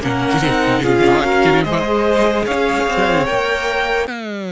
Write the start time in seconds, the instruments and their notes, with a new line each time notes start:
0.00 cello A#3, viola C#4, violin A#4 F#5
0.41 cello C4, viola D#4
0.82 cello C#4, viola F4, violin G#4 F5
1.22 viola F#4, violin A#4
1.63 cello G#3, viola G#4, violin C5 D#5
2.45 cello C#4, violin C#5 F5
2.87 cello C4
3.25 cello A#3, viola A#4, violin G5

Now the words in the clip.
تاع القريب القريب. هاك القريبة كارثة